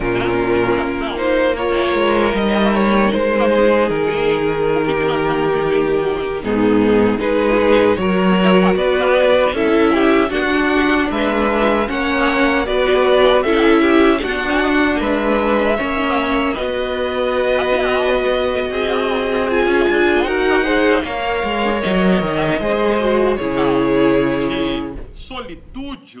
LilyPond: <<
  \new Staff \with { instrumentName = "violin" } { \time 4/4 \tempo 4 = 77 ais'4. c''8 cis''4 dis''8 cis''8 | c''4 ais'2.~ | ais'16 gis'4 b'4 cis''4 d''8.~ | d''16 e''4 fis''4 e''4 fis''8.~ |
fis''16 d''4 e''4 fis''4 e''8.~ | e''4~ e''16 dis''2~ dis''8.~ | dis''4 gis''4 fis''4 f''4 | dis''2 cis''2 | }
  \new Staff \with { instrumentName = "violin" } { \time 4/4 f'2 ais'2~ | ais'8 gis'4.~ gis'16 g'4.~ g'16~ | g'16 dis'4 gis'4 ais'4 b'8.~ | b'16 a'8 g'8 fis'4 b'4 cis''8.~ |
cis''16 b'4 a'8 g'8 fis'4 b'8.~ | b'16 cis''4 b'2~ b'8. | gis'2 ais'8 c''8 cis''4~ | cis''4 c''4 gis'2 | }
  \new Staff \with { instrumentName = "viola" } { \time 4/4 cis'4. dis'8 f'4 dis'4~ | dis'1~ | dis'16 b4 dis'4 fis'4.~ fis'16~ | fis'16 e'4 d'2 cis'8.~ |
cis'16 fis'4 e'4 d'4.~ d'16~ | d'16 cis'4 fis'2~ fis'8.~ | fis'4 f'4 fis'8 gis'8 ais'4~ | ais'4 gis'8 fis'8 e'2 | }
  \new Staff \with { instrumentName = "cello" } { \time 4/4 ais,4 ais4. gis8 g4 | gis4 dis2.~ | dis16 gis,4 gis4 fis4 b8.~ | b16 cis'4 d'4 gis4 ais8.~ |
ais16 b4 cis'4 d'4 gis8.~ | gis16 ais4 b2~ b8. | c'4~ c'16 cis'16 d'8 dis'4 ais8 gis8 | fis8 dis8 gis4 cis2 | }
>>